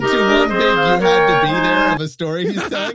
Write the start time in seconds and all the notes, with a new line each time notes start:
0.00 D#4 G4 A#4 D#5
0.26 D4
0.48 C4 G#4 C5
0.75 F5
0.98 A#3 A#4 C#5 G5
1.47 G#3 D#4 C5 G#5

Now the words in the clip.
into one big "you had to be there" of a story he's telling.